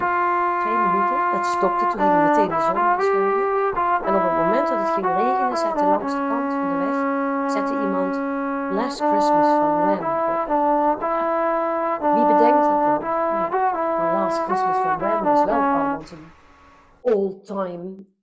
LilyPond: \new Staff \with { instrumentName = "trombone" } { \time 4/4 \tempo 4 = 120 f'1 | d'4 e'8 f'8 g'4. f'8 | e'2 fis'4 e'8 d'8 | cis'1~ |
cis'2 d'2 | e'4 d'4 e'2 | d'2 e'4 fis'8 e'8~ | e'4 fis'4 e'8 d'8 cis'4 | }